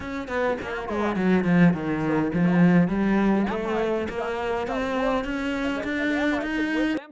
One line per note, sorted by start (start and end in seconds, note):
0.00 0.28 C#4
0.28 0.57 B3
0.61 0.88 A#3
0.88 1.16 G#3
1.16 1.44 F#3
1.44 1.73 F3
1.73 2.31 D#3
2.33 2.88 F3
2.88 3.46 G3
3.50 4.08 A3
4.09 4.67 A#3
4.67 5.24 C4
5.24 5.83 C#4
5.83 6.41 D4
6.41 6.97 D#4